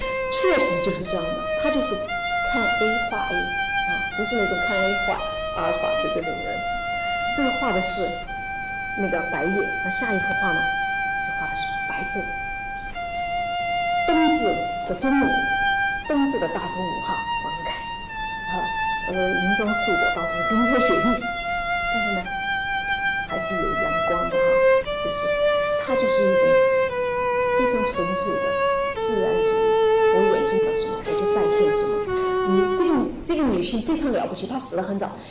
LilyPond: \new Staff \with { instrumentName = "violin" } { \time 4/4 \tempo 4 = 58 c''4 dis''4 f''4 g''4 | f''4 dis''4 f''2 | g''1~ | g''8 f''2 g''4 ais''8~ |
ais''4. a''4 g''8 f''8 e''8~ | e''8 f''4 g''4 e''4 c''8 | d''4 c''4 b'4 cis''4 | a'2 gis'4 fis'4 | }